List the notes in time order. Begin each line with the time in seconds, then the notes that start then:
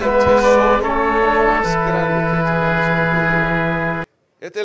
0.00 G#3 B3 B4 E5
0.42 D5
0.81 A3 C#4 A4 C#5
1.23 D4
1.63 E3 E4 B4
2.44 G#4